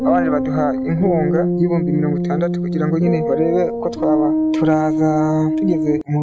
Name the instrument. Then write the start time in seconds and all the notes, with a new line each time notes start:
tuba
0.00 C4
1.00 F3
3.03 A#3
3.95 D#4